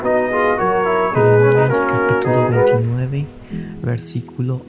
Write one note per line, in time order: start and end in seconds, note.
0.00 0.57 B3
0.00 0.31 D#4
0.00 0.28 F#4
0.00 0.59 D#5
0.31 0.57 F4
0.31 0.57 G#4
0.57 1.13 F#3
0.57 0.84 F#4
0.57 1.12 A#4
0.57 1.14 C#5
0.84 1.12 E4
1.12 1.69 G#3
1.12 1.40 D#4
1.12 1.68 G#4
1.12 1.69 B4
1.40 1.54 C#4
1.55 1.69 D#4
1.68 2.25 A#3
1.68 2.24 C#4
1.68 2.79 F#4
1.68 2.24 A#4
2.24 2.51 B3
2.24 2.52 D#4
2.24 2.51 G#4
2.51 2.79 G#3
2.51 2.81 B3
2.51 2.64 A#4
2.64 2.78 B4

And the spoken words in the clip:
Jeremías capítulo 29, versículo